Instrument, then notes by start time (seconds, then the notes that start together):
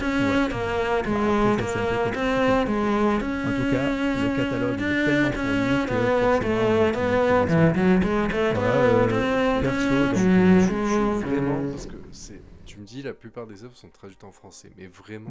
cello
0.00 C#4
0.50 A#3
1.05 G#3
1.59 A#3
2.15 C4
2.66 G#3
3.20 C#4
4.78 D4
5.35 C#4
5.88 B3
6.42 A3
6.94 B3
7.48 E3
7.75 F#3
8.03 G#3
8.32 A3
8.55 B3
9.10 C4
9.65 C#4
10.14 F#3
10.69 G#3
11.23 C#3